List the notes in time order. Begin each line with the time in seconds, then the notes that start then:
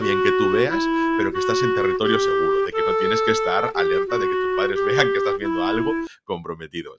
0.00 F#4
0.67 E4
1.32 F#4
2.01 G4
2.72 A4
3.74 G4
4.06 F#4
4.72 G4
5.40 E4